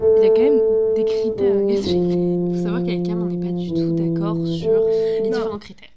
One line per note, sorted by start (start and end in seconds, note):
0.00 1.36 A3
1.37 1.83 G3
1.85 3.67 F3
3.67 4.59 E3
4.62 5.54 A3